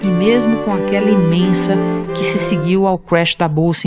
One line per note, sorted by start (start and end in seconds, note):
0.00 0.68 D3
0.00 1.37 D4
0.00 0.70 F#4
0.00 0.68 D5
0.68 1.37 G3
0.68 1.39 G4
0.68 1.37 B4
1.37 2.05 F3
1.37 1.72 B3
1.37 2.05 D4
1.37 2.05 G4
1.72 2.05 A3
2.05 2.74 E3
2.05 2.73 G3
2.05 2.39 G4
2.05 2.76 C5
2.40 2.74 F4